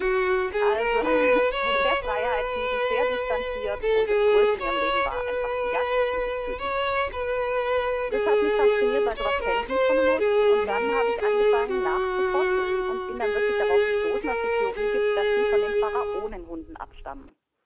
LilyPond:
\new Staff \with { instrumentName = "violin" } { \time 4/4 \tempo 4 = 118 fis'4 gis'8 ais'8 b'4 cis''4 | b'2.~ b'8 a'8 | gis'4 cis''4 b'2~ | b'4 cis''4 b'2 |
gis'2 cis''8 ais'8 c''4 | gis'4 ais'4 gis'4 fis'4~ | fis'2 gis'2 | ais'4 gis'2. | }